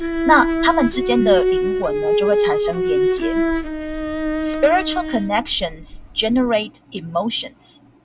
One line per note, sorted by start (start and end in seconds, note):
0.00 0.91 E4
0.93 1.83 F#4
1.83 2.73 G#4
2.73 3.18 F#4
3.19 3.63 E4
3.63 5.45 D#4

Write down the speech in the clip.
那他们之间的灵魂呢，就会产生连接。Spiritual connections generate emotions,